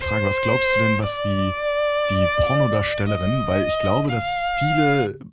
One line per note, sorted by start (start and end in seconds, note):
0.00 1.01 C5
1.02 3.05 D5
3.06 4.07 D#5
4.08 5.07 F5